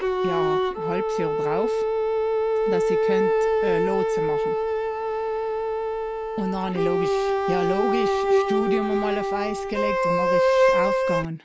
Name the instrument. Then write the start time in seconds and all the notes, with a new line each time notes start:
violin
0.00 F#4
0.74 A4
6.75 G4
9.74 C5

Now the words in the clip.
ja, ein halbes Jahr drauf, dass sie könnt äh, Lotsen machen. Und dann habe ich logisch, ja logisch, Studium einmal auf Eis gelegt und dann ist aufgegangen.